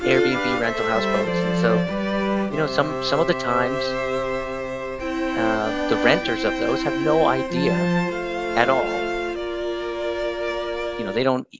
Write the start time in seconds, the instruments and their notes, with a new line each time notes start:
0.00 cello D4, viola F4, violin A4 F5
0.30 viola G4, violin B4
0.59 cello A3, viola A4, violin C5 E5
0.93 cello G3
1.24 cello F3, violin D5
1.87 cello G3, viola G4, violin B4
2.49 cello C3, violin C5 E5
4.99 cello C4, viola E4, violin G5
5.60 cello B3, viola D4, violin D5
6.21 cello C4, viola E4, violin C5
7.49 cello F3, viola F4, violin A5
8.09 cello A3, violin F5
9.33 cello A#3, violin A#4 D5